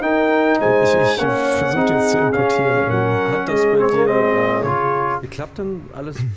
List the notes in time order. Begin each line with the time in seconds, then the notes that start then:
0.00 D#4 A#4 G5
0.59 G#3 C5 G#5
1.17 A#3 C#4 C#5 F#5
1.75 C4 D#4 G#4
2.32 C#4 F5
2.89 F#3 A#4 F#5
3.47 G#3 G#4 D#5
3.77 C4 C#5
3.93 A#3
4.06 C4 D#5
4.62 C#3 F4 C#5